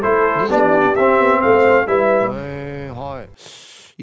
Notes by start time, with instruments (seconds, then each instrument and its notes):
0.00 tuba A3, trombone E4, horn A4, trumpet C5
0.47 tuba B3, trombone D4, horn G4, trumpet D5
0.95 tuba C4, trombone C4, trumpet E5
1.19 tuba B3
1.40 tuba A3, horn C5, trumpet F5
1.86 tuba G3, trombone E4, horn B4, trumpet E5